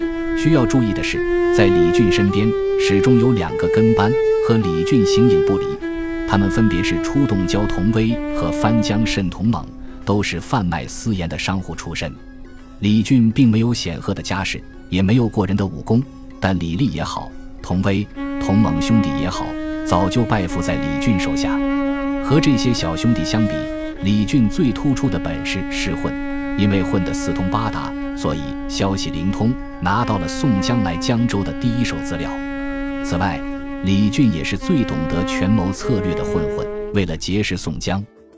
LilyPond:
\new Staff \with { instrumentName = "viola" } { \time 4/4 \tempo 4 = 52 e'4 f'4 g'4 a'4 | g'4 e'2 d'4 | c'1~ | c'2.~ c'8. cis'16~ |
cis'8. dis'4 cis'2 dis'16~ | dis'8. cis'2.~ cis'16~ | cis'2 c'4 cis'4~ | cis'2 c'4 gis4 | }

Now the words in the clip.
需要注意的是，在李俊身边始终有两个跟班和李俊形影不离，他们分别是出洞蛟童威和翻江蜃童猛，都是贩卖私盐的商户出身。李俊并没有显赫的家世，也没有过人的武功，但李立也好，童威。同盟兄弟也好，早就拜服在李俊手下。和这些小兄弟相比，李俊最突出的本事是混。因为混得四通八达，所以消息灵通，拿到了宋江来江州的第一手资料。此外，李俊也是最懂得权谋策略的混混。为了结识宋江，